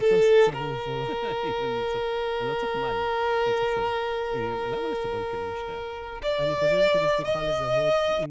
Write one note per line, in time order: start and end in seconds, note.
0.00 0.52 A4
0.53 6.22 A#4
6.22 7.24 D5
7.24 8.26 D#5